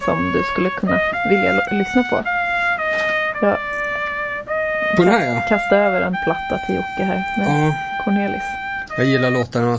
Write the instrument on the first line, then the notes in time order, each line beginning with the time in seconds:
trumpet
0.00 C#5
0.86 D#5
1.12 F5
1.67 F#5
2.24 F5
2.78 D#5
3.34 D5
4.46 D#5
5.00 F5
6.12 G5
8.89 D#5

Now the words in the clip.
som du skulle kunna vilja lyssna på? Jag På den här ja. kastar över en platta till Jocke här med ja. Cornelis. Jag gillar låtarna